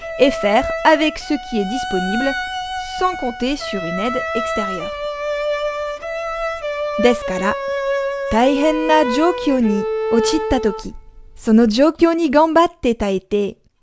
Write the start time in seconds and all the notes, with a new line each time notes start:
0.00 E5
1.20 F#5
3.59 E5
4.79 D5
6.01 E5
6.61 D5
7.21 C#5
8.39 B4
9.63 A4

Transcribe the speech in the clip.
et faire avec ce qui est disponible sans compter sur une aide extérieure. Deskara, taihenna jokyo ni ochitta toki, sono jokyo ni ganbatte taete,